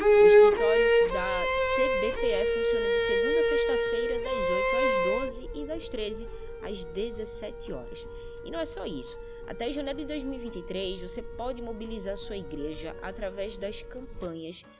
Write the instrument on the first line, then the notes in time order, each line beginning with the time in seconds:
viola
0.00 G#4
0.56 A#4
1.09 C5
2.16 A#4
4.24 C5
5.29 A#4